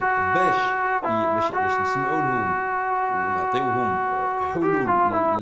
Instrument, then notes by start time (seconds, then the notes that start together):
trombone
0.00 F#4
1.03 E4
1.53 F#4
4.62 G4
4.87 F4
5.12 E4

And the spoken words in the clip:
باش باش باش نسمعوا لهم ونعطيوهم آه، حلول